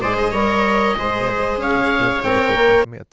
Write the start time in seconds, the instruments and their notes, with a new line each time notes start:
0.00 bassoon G#3, viola G#4 C5, oboe D5
0.16 oboe D#5
0.31 bassoon G3, viola A#4 C#5
0.95 bassoon G#3, viola G#4 C5
1.56 bassoon C#4, viola C#5, oboe F5
2.23 bassoon C4, viola A#4, oboe G5
2.54 bassoon A#3